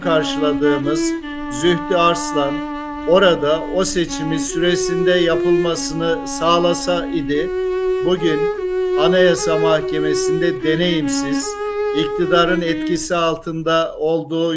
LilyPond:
\new Staff \with { instrumentName = "viola" } { \time 4/4 \tempo 4 = 147 cis'4. d'8 e'4 d'4~ | d'1~ | d'2 cis'4 fis'4~ | fis'4 f'4 cis'2~ |
cis'2 fis'2 | gis'4 fis'2 gis'4 | fis'2 e'8 dis'8 cis'4 | gis'2 fis'8 e'8 dis'4 | }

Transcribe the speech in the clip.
karşıladığımız Zühtü Arslan orada o seçimi süresinde yapılmasını sağlasa idi bugün Anayasa Mahkemesi'nde deneyimsiz, iktidarın etkisi altında olduğu